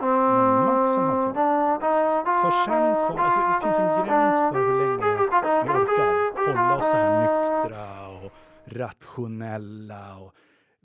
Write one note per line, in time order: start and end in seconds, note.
0.00 1.34 C4
1.34 1.80 D4
1.81 2.25 D#4
2.25 2.68 F4
2.68 3.13 D#4
3.17 3.61 F4
3.61 4.07 D#4
4.08 4.53 D4
4.53 4.99 G4
5.01 5.16 G#4
5.16 5.27 G4
5.31 5.42 F4
5.43 5.65 D#4
5.67 5.75 F4
5.75 5.86 G4
5.87 6.32 G#4
6.36 6.55 G4
6.55 6.78 F4
6.80 7.70 D#4